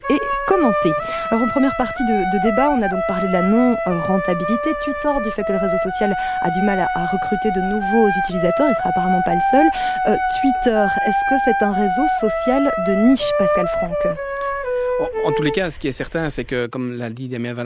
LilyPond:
\new Staff \with { instrumentName = "flute" } { \time 4/4 \tempo 4 = 123 cis''4 d''4 e''2 | fis''4 e''8 fis''16 g''16 e''2 | d''2. e''4 | fis''1 |
g''4 e''4 fis''4 g''4 | fis''2 g''2 | fis''4 e''2 d''4 | e''8 d''8 cis''4 b'4 a'4 | }